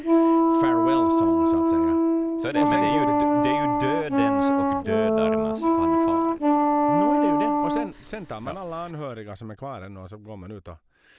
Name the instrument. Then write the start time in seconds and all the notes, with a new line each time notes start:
saxophone
0.00 E4
2.49 D4
4.06 C#4
4.81 A3
5.58 E4
6.36 D4